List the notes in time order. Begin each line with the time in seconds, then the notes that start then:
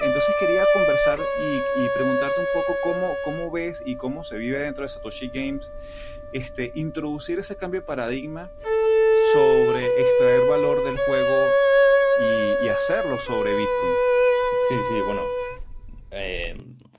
0.00 D5
1.17 C#5
3.48 D5
8.63 A4
9.80 B4
10.96 C#5
13.26 B4